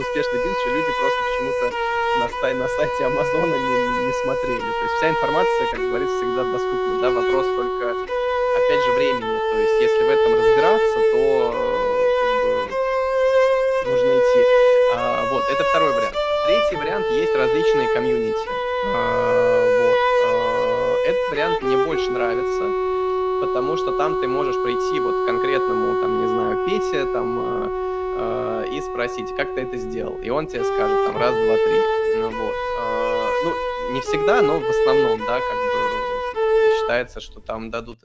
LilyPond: \new Staff \with { instrumentName = "violin" } { \time 4/4 \tempo 4 = 52 b'4. ais'8 b'2 | ais'4 fis'2 b'4 | a'2 b'4 c''4 | b'4 cis''4 d''8 a'4. |
b'2~ b'8 a'16 g'16 fis'4~ | fis'1~ | fis'2~ fis'8 g'8 a'4 | b'4. gis'8 a'8 b'4 a'8 | }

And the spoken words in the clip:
успешный бизнес, что люди просто почему-то на, на сайте Амазона не, не, не смотрели, то есть вся информация, как говорится, всегда доступна, да, вопрос только, опять же, времени, то есть если в этом разбираться, то как бы нужно идти. А, вот, это второй вариант. Третий вариант, есть различные комьюнити. А, вот. А, этот вариант мне больше нравится, потому что там ты можешь прийти вот конкретному, там, не знаю, Пете, там, э, э, и спросить, как ты это сделал, и он тебе скажет, там, раз, два, три, вот. Э, ну, не всегда, но в основном, да, как бы считается, что там дадут